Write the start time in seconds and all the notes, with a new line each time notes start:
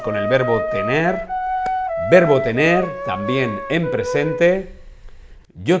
0.00 D#5
0.94 E5
1.27 F#5
1.88 E5
2.54 D#5
2.82 C#5
3.81 B4